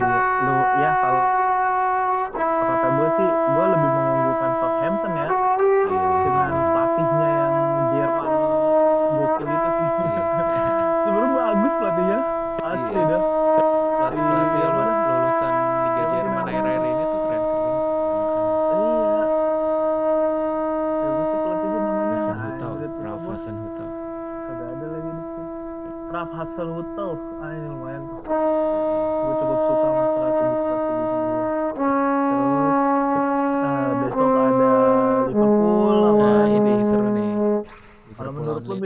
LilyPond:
\new Staff \with { instrumentName = "trombone" } { \time 4/4 \tempo 4 = 51 fis'2 e'2~ | e'8 fis'16 g'16 fis'8 e'4. dis'4 | e'2. dis'4 | e'2 dis'2~ |
dis'2. e'4~ | e'1 | dis'2. cis'4~ | cis'4 c'4 gis2 | }